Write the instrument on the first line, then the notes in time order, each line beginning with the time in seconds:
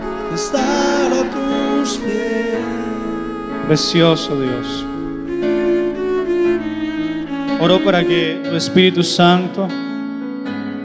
viola
0.01 G#4
0.65 F4
1.31 G#4
2.00 A#4
2.62 G#4
5.28 F4
5.95 F#4
6.26 F4
6.59 D#4
7.27 C#4
7.60 D#4
7.94 F4